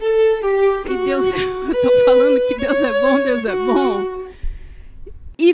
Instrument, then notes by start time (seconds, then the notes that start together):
violin
0.00 A4
0.42 G4
0.87 F#4
1.72 B4
2.58 C#5
3.45 F#4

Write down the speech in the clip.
E Deus, eu estou falando que Deus é bom, Deus é bom. E